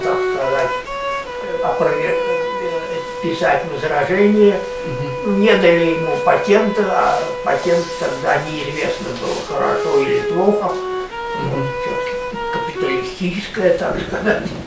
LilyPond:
\new Staff \with { instrumentName = "violin" } { \time 4/4 \tempo 4 = 146 fis'4 b'4 cis''4 b'4~ | b'1~ | b'4. ais'8 b'2~ | b'1~ |
b'1~ | b'2. gis'4~ | gis'2 fis'4 ais'4 | b'2 ais'4 fis'4 | }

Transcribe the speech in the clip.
так сказать, э, опровер- э, писать возражение. Не дали ему патента, а патент тогда неизвестно было, хорошо или плохо. Вот, Мгм. все-таки капиталистическая, так сказать,